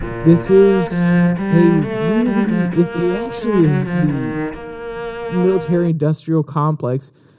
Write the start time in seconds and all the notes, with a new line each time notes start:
0.01 A#2
0.46 A#3
0.90 F3
1.38 G3
1.83 A3
2.26 G3
2.49 F3
2.73 A#3
3.41 G#3
3.65 F#3
3.86 F3
4.10 D#3
4.53 A#3